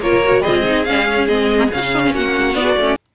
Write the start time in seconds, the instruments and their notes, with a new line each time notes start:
0.00 cello A#3, viola F4, violin A#4 C#5
0.23 viola F#4
0.42 cello C4, viola F4, violin G#4 D#5
0.64 viola D#4
0.84 viola C#4, cello C#4, violin F5
1.27 cello G#3, viola C4, violin D#5
1.72 cello C#3, viola C#4, violin F5
2.12 cello A#3, violin F#4 F#5
2.54 viola B3, cello B3, violin D5
2.76 cello A3, viola C#4